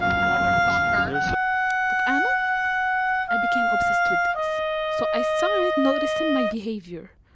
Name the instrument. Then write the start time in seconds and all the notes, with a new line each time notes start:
clarinet
0.00 F5
1.12 F#5
3.27 F5
4.34 D#5